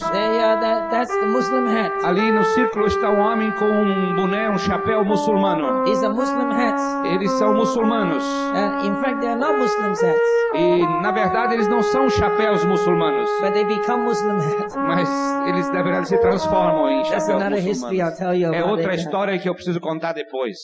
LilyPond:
\new Staff \with { instrumentName = "trombone" } { \time 4/4 \tempo 4 = 110 e'2 g'2 | a'4 g'2.~ | g'4~ g'16 d'4 c'4 cis'8.~ | cis'4~ cis'16 c'4 cis'4.~ cis'16~ |
cis'4~ cis'16 gis'4 ais'4 dis'8 f'16~ | f'16 fis'4 gis'2~ gis'8.~ | gis'2. cis'4~ | cis'4. ais8 dis'2 | }